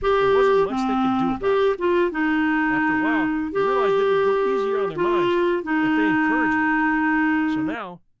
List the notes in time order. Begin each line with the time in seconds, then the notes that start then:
0.02 G4
0.68 C4
1.40 G4
1.78 F4
2.11 D#4
3.52 G4
4.95 F4
5.63 D#4